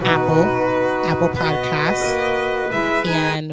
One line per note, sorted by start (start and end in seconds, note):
0.00 1.34 B2
0.00 1.36 D#4
0.00 1.35 F#4
0.00 1.35 B4
1.34 2.01 B3
1.34 2.70 F#4
1.34 3.36 B4
1.34 2.71 D#5
2.03 2.71 A#3
2.70 3.36 G#3
2.70 3.04 E4
2.70 3.04 E5
3.04 3.36 D#4
3.04 3.36 G#5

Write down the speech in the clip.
Apple, Apple Podcasts, and